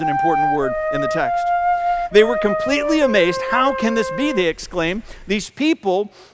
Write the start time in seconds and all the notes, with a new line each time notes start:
0.00 G5
0.60 D#5
1.20 F5
2.10 D#5
2.69 D5
3.00 C5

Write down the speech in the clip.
an important word in the text. They were completely amazed. How can this be? They exclaimed. These people